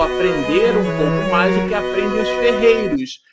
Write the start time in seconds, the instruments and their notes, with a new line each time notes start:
0.00 cello B3, viola F#4, violin B4 D#5
0.22 cello A#3
0.43 cello G#3, viola G#4
0.64 cello F#3
0.83 cello E3, violin C#5
1.26 cello F#3, viola F#4, violin A#4
1.68 cello B3, violin B4 D#5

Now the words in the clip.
aprender um pouco mais o que aprendem os ferreiros